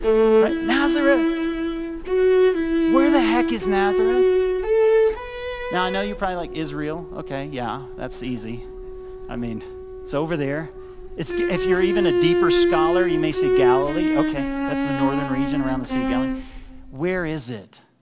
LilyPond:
\new Staff \with { instrumentName = "viola" } { \time 4/4 \tempo 4 = 117 a4 e'2. | fis'4 e'2 fis'4~ | fis'4 a'4 b'2 | fis'1~ |
fis'1~ | fis'2 f'8 fis'8 f'4~ | f'2 fis'4 dis'4 | cis'2. c'4 | }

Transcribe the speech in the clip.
right? Nazareth. Where the heck is Nazareth? Now, I know you're probably like Israel. Okay, yeah, that's easy. I mean, it's over there. It's, if you're even a deeper scholar, you may say Galilee. Okay, that's the northern region around the Sea of Galilee. Where is it?